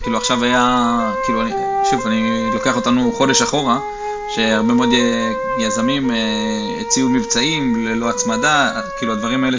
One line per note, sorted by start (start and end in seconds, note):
0.01 0.98 B4
0.98 1.48 C5
1.49 1.97 G4
1.97 2.97 C5
3.00 3.50 A#4
3.51 4.50 G#4
4.50 4.97 A#4
4.97 5.97 C5
6.01 8.00 A#4
8.00 8.50 B4
8.51 9.50 C#5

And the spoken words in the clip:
כאילו עכשיו היה, כאילו, אני, שוב, אני לוקח אותנו חודש אחורה, שהרבה מאוד יזמים הציעו מבצעים ללא הצמדה, כאילו הדברים האלה